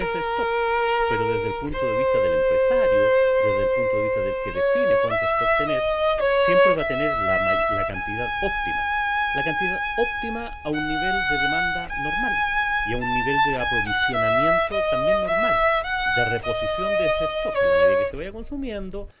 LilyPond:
\new Staff \with { instrumentName = "violin" } { \time 4/4 \tempo 4 = 106 ais'2. c''4~ | c''1 | cis''4 e''4 dis''4 cis''4 | e''2 gis''2~ |
gis''2. fis''4~ | fis''4 gis''2 a''4 | gis''8 fis''8 e''4 dis''4 e''4 | fis''4 dis''2 cis''4 | }